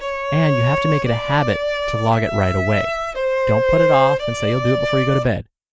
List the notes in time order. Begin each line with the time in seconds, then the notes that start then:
0.00 C#5
1.05 D5
2.12 E5
3.14 C5
4.19 D5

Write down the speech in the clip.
And you have to make it a habit to log it right away. Don't put it off and say you'll do it before you go to bed.